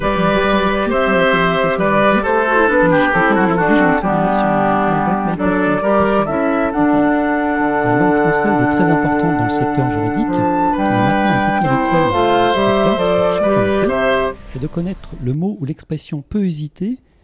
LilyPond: <<
  \new Staff \with { instrumentName = "flute" } { \time 4/4 \tempo 4 = 134 d''2 e''2 | d''4 c''4 b'4 a'4~ | a'4 g'2. | d''2 e''4 fis''4~ |
fis''1~ | fis''2. a''4 | g''2. f''4 | e''4 d''2 e''4 | }
  \new Staff \with { instrumentName = "oboe" } { \time 4/4 b'2 c''2 | b'4 a'4. g'4 fis'16 e'16 | fis'4 d'2. | a'4 ais'4 a'2~ |
a'1~ | a'1 | b'2 c''2~ | c''2 b'4 c''4 | }
  \new Staff \with { instrumentName = "clarinet" } { \time 4/4 g'1~ | g'4. fis'16 e'16 d'4 e'4 | d'8 c'8 b2. | d'4 g'4 e'4 d'4~ |
d'1~ | d'1~ | d'2 e'4 f'4 | g'4 a'4 g'2 | }
  \new Staff \with { instrumentName = "bassoon" } { \time 4/4 g2 c'2 | g4 a4 b4 c'4 | d'4 g2. | fis4 g4 cis'4 d'4~ |
d'4 d2.~ | d2. f4 | g2 c'8 b8 a4 | g4 f4 g4 c4 | }
>>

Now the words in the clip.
une, boîte mail que pour la communication juridique. Mais encore aujourd'hui, je reçois des mails sur mon, ma boîte mail personnelle. Donc voilà. La langue française est très importante dans le secteur juridique. Il y a maintenant un petit rituel dans, dans ce podcast pour chaque invité. C'est de connaître le mot ou l'expression peu hésité